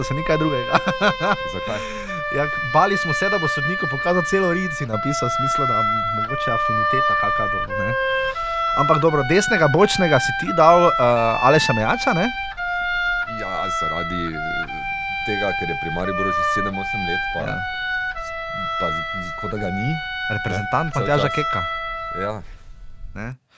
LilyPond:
\new Staff \with { instrumentName = "oboe" } { \time 4/4 \tempo 4 = 86 c''2. d''4~ | d''2. e''4~ | e''4 d''2 c''4 | e''4 fis''4 g''4 e''4 |
a''4 g''4 f''4 e''4~ | e''8 f''8 g''2 d''4 | g''4 fis''4 e''2 | fis''2 e''2 | }